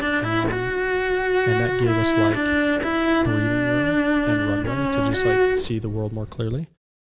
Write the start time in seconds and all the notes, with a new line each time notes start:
0.00 D4
0.23 E4
0.51 F#4
1.86 E4
2.34 D4
2.83 E4
3.25 D4
4.66 C#4
5.12 F#4